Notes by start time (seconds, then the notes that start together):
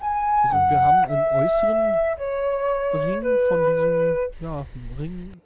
0.00 G#5
0.51 F#5
1.08 E5
2.17 C#5
3.22 B4